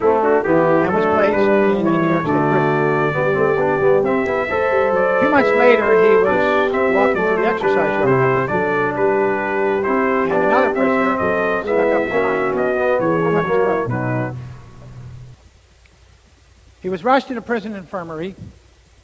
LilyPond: <<
  \new Staff \with { instrumentName = "trumpet" } { \time 4/4 \tempo 4 = 134 e'8 fis'8 g'4 a'4 b'4 | cis''4 d''2.~ | d''4 e''2 d''4 | e''4 c''4 d''4 e''4 |
d''8 c''8 b'4 c''4 d''4 | b'2 c''4 d''4 | e''4 dis''4 e''2 | dis''4 cis''2 b'4 | }
  \new Staff \with { instrumentName = "horn" } { \time 4/4 c'8 d'8 e'4 d'2 | e'4 fis'2 g'4~ | g'2 c''2 | b'4 a'4 g'2 |
a'4 g'2 a'4 | g'1~ | g'4 a'4 e'4 fis'4~ | fis'4 gis'4 fis'8 e'8 dis'4 | }
  \new Staff \with { instrumentName = "trombone" } { \time 4/4 a4 b4 a4 g4~ | g4 a2 b8 c'8 | d'8 b8 c'8 e'8 a'2 | e'2 d'4 c'8 b8 |
a4 d'4 e'4 d'4~ | d'2 e'4 d'4 | c'2 b4 cis'4~ | cis'8 b4 ais16 gis16 ais4 fis4 | }
  \new Staff \with { instrumentName = "tuba" } { \time 4/4 a4 e4 fis4 g4 | e4 d2 g8 a8 | b8 g8 c'8 b8 a8 g8 fis4 | gis4 a4 b4 c'4 |
fis4 g4 c4 fis4 | g2 c'4 b4 | c'4 fis4 gis4 ais4 | b4 e4 fis4 b,4 | }
>>